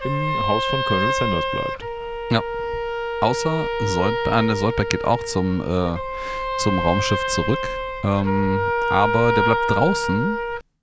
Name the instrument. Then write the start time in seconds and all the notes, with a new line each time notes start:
oboe
0.00 C5
1.80 A#4
5.94 C5
8.25 A#4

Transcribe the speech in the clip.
im Haus von Colonel Sanders bleibt. Außer Soldberg, Soldberg geht auch zum, äh, zum Raumschiff zurück. Ähm, aber der bleibt draußen,